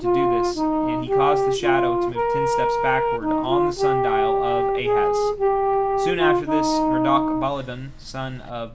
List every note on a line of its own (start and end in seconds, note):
0.00 0.53 F4
0.53 1.05 D#4
1.05 1.58 G4
1.58 2.11 F4
2.14 3.19 A#4
3.19 3.46 D#4
3.46 3.73 F4
3.75 4.81 G4
4.81 5.35 G#4
5.35 6.15 G4
6.15 6.42 F4
6.43 7.50 D#4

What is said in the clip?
to do this, and he caused the shadow to move ten steps backward on the sundial of Ahaz. Soon after this, Merodach Baladan, son of